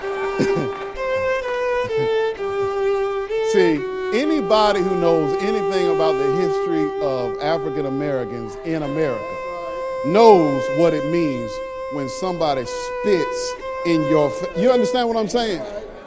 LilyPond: \new Staff \with { instrumentName = "violin" } { \time 4/4 \tempo 4 = 128 g'2 c''4 b'4 | a'4 g'2 a'4 | fis'4 g'2.~ | g'1~ |
g'2~ g'8. c''4~ c''16~ | c''1~ | c''2. b'4~ | b'4 c''2 b'4 | }